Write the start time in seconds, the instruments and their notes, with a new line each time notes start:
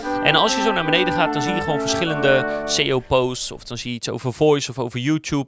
0.00 bassoon B3, clarinet D4, oboe G4, flute G5
0.39 clarinet C4, flute A5
0.46 bassoon C4
0.80 bassoon B3, clarinet D4, flute G5
1.22 bassoon A3, oboe A4, flute F#5
1.44 bassoon G3
1.64 bassoon A3, clarinet C#4, flute E5
1.87 oboe G4
2.04 bassoon D3, clarinet A3, oboe F#4, flute D5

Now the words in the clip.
En als je zo naar beneden gaat, dan zie je gewoon verschillende SEO-posts. Of dan zie je iets over Voice of over YouTube.